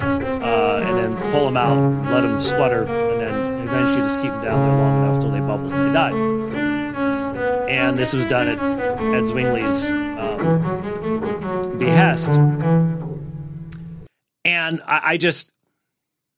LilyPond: \new Staff \with { instrumentName = "double bass" } { \time 4/4 \tempo 4 = 147 cis'8 c'8 ais4 fis4 gis4 | cis4 cis'4 b4 ais4 | c'4 cis'2 cis4~ | cis2 cis'4 a4 |
d'4 cis'4 b4 cis'8 dis'8 | e'8 d'8 cis'8 b8 a4 b8 cis'8 | d'4 gis8 e8 fis8 gis8 a8 gis8 | fis4 e4 d4 e4 | }